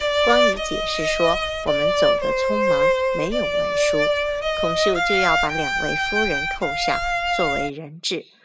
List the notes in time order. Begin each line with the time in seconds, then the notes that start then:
0.00 D5
0.56 D#5
1.66 D5
2.20 C5
3.31 D5
4.41 D#5
4.95 F5
5.48 G5
6.61 F5